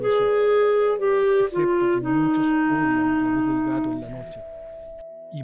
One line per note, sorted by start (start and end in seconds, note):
0.00 0.98 G#4
0.98 1.48 G4
1.51 2.01 F4
2.01 4.01 D#4